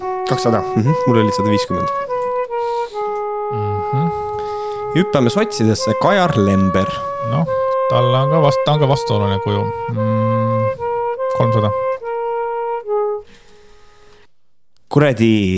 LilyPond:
\new Staff \with { instrumentName = "saxophone" } { \time 4/4 \tempo 4 = 145 fis'2 b'2 | cis''4 b'4 ais'4 gis'4~ | gis'1~ | gis'2 c''4 cis''4~ |
cis''2 c''2~ | c''4 ais'2. | c''2 ais'4 c''4~ | c''4 ais'2 gis'4 | }